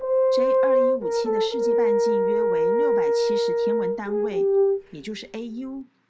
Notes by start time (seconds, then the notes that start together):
0.00 C5
1.01 A#4
1.25 A4
1.50 A#4
4.05 G#4
4.31 G4